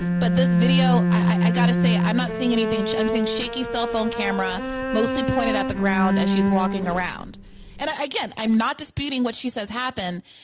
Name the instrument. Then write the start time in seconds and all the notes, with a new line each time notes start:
cello
0.00 F3
2.27 A3
3.43 A#3
4.57 C4
5.74 G3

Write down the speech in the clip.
But this video, I, I got to say, I'm not seeing anything. I'm seeing shaky cell phone camera, mostly pointed at the ground as she's walking around. And again, I'm not disputing what she says happened,